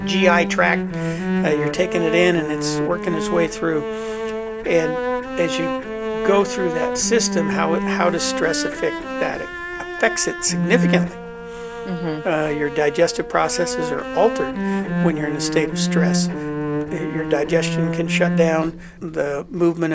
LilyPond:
\new Staff \with { instrumentName = "cello" } { \time 4/4 \tempo 4 = 103 g4 fis8 e8 fis8 d8 a4 | d4 gis4 a2 | b4 c'4 a4 b4 | g2 c'8 d'8 e'8 c'8 |
f'2 f4 ais4~ | ais2. b4 | c'4 g8 f8 dis4 f4 | d4 dis4 e4 f4 | }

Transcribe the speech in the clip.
GI tract. Uh, you're taking it in and it's working its way through. And as you go through that system, how how does stress affect that? It affects it significantly. Mm-hmm. Uh, your digestive processes are altered when you're in a state of stress. Your digestion can shut down. The movement